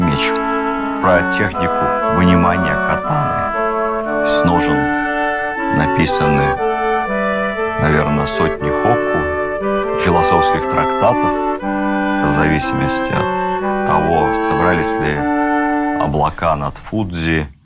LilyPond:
<<
  \new Staff \with { instrumentName = "flute" } { \time 4/4 \tempo 4 = 119 a'2. b'4 | cis''4 d''2 cis''4 | d''4 fis''2 a''4 | g''4 fis''4 e''2~ |
e''4 d''2. | g''4 a''2 g''4~ | g''2 a''4 g''4~ | g''2 fis''2 | }
  \new Staff \with { instrumentName = "oboe" } { \time 4/4 e'2 fis'4 e'4~ | e'4 fis'4 e'2 | fis'4 a'2. | b'8 cis''8 d''2. |
cis''4 a'2 b'8 c''8 | d''4 e''4 d''8 a'8 b'4~ | b'4 c''2 b'4 | cis''2 a'2 | }
  \new Staff \with { instrumentName = "clarinet" } { \time 4/4 cis'2. b4 | a2 b4 a4~ | a4 d'2 e'8 fis'8 | g'4 a'4 b'4 a'4~ |
a'8 g'8 fis'2 g'4~ | g'2 fis'4 d'4~ | d'4 e'4 fis'2 | e'2 d'2 | }
  \new Staff \with { instrumentName = "bassoon" } { \time 4/4 a4. gis8 fis4 gis4 | a4 fis4 gis4 a4 | d2 d'4 cis'4 | b4 a4 g4 a4~ |
a4 d2 g8 a8 | b4 c'4 d'4 g4~ | g4 c'4 fis4 g4 | a2 d'2 | }
>>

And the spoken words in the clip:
меч. Про технику вынимания катаны с ножен написаны, наверное, сотни хокку, философских трактатов, в зависимости от того, собрались ли облака над Фудзи,